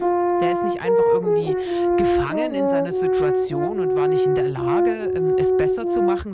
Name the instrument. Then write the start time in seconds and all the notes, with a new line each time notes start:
horn
0.00 F4
0.84 A#4
1.23 G#4
1.45 F#4
1.66 F4
2.29 D#4
2.49 C#4
2.87 F#4
3.50 F4
3.71 F#4
4.56 F4
4.99 F#4
5.79 F4